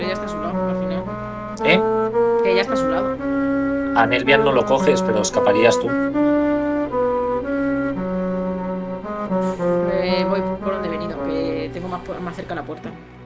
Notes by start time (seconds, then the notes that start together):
0.00 G#3
0.51 F#3
1.05 G#3
1.57 A3
2.11 A#3
2.65 C4
3.17 C#4
4.25 A3
4.48 G#3
4.78 F#3
5.31 B3
5.85 C#4
6.12 D4
6.90 B3
7.41 C#4
7.95 F#3
9.02 G#3
9.28 F#3
9.57 F3
10.06 F#3
10.59 G#3
11.15 C#3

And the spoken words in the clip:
ella está a su lado, al final. ¿Eh? Que ella está a su lado. A Nelvian no lo coges, pero escaparías tú. Me voy por donde he venido, que tengo más, más cerca la puerta.